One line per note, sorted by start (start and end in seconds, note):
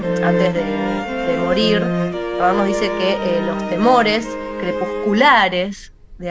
0.00 0.53 F3
0.00 0.53 D#4
0.00 0.54 A4
0.00 0.54 C5
0.53 1.02 G3
0.53 1.06 D4
0.53 1.06 A#4
0.53 1.59 F5
1.02 1.55 A3
1.02 1.59 C4
1.02 2.11 C5
1.59 2.12 F3
1.59 3.17 F4
1.59 2.12 D#5
2.11 2.65 A#3
2.11 4.73 A#4
2.11 3.16 D5
2.65 3.15 G#3
3.15 3.67 G3
3.15 5.29 D#4
3.15 4.21 D#5
3.68 4.21 D#3
4.22 5.28 G#3
4.22 5.28 C5
4.73 5.26 G#4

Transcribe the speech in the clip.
antes de, morir, nos dice que los temores crepusculares de